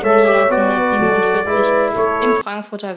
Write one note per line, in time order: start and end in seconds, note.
0.00 0.49 A3
0.00 0.25 A4
0.00 0.71 C#5
0.00 0.50 E5
0.25 0.49 G4
0.49 0.97 B3
0.49 1.45 F#4
0.49 1.93 D5
0.75 0.98 B4
0.98 1.45 F#3
0.98 1.46 A4
1.45 1.92 G#3
1.45 2.41 E4
1.45 1.91 B4
1.91 2.41 A3
1.91 2.39 A4
1.91 2.41 C#5